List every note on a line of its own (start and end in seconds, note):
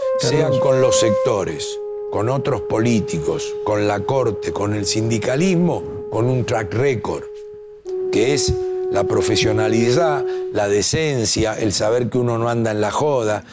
0.00 0.22 C5
0.22 0.45 A#4
0.45 1.36 C5
1.36 7.82 G#4
7.85 10.59 F#4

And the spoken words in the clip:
sean con los sectores, con otros políticos, con la corte, con el sindicalismo, con un track record que es la profesionalidad, la decencia, el saber que uno no anda en la joda.